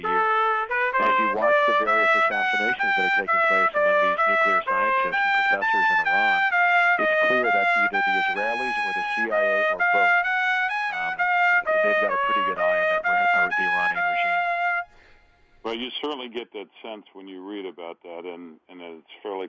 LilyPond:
\new Staff \with { instrumentName = "trumpet" } { \time 4/4 \tempo 4 = 129 a'4. b'8 c''4 d''4 | e''4 fis''4 g''4 e''4 | d''4 e''4 c''4 g''4 | a''4 g''4 f''4 dis''4 |
f''4 g''4 gis''2 | dis''4 f''4 fis''4 gis''8 fis''8 | f''4 dis''4 cis''4 dis''4 | f''4 gis''4 f''2 | }